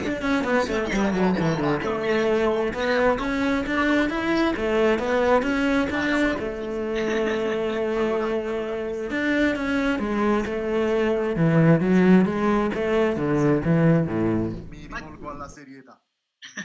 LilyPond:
\new Staff \with { instrumentName = "cello" } { \time 4/4 \tempo 4 = 132 d'8 cis'8 b8 a8 g8 fis8 e8 d8 | a2 b4 cis'4 | d'4 e'4 a4 b4 | cis'4 d'4 a2~ |
a1 | d'4 cis'4 gis4 a4~ | a4 e4 fis4 gis4 | a4 d4 e4 a,4 | }